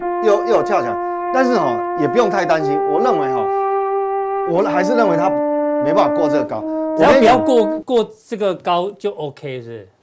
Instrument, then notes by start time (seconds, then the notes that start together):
horn
0.00 F4
2.58 G4
4.55 D4
6.52 D#4